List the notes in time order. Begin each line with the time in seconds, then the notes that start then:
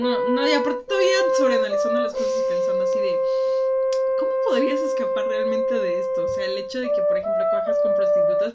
0.00 B4
0.88 C5
1.69 D5
2.13 C5
6.83 D5
7.23 E5
7.66 D5